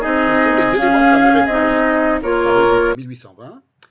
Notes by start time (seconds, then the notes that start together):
0.00 C4 D#4 G#4 D#5
0.74 C#4 F5
1.45 C4 D#4 D#5
2.22 A#3 F4 A#4 C#5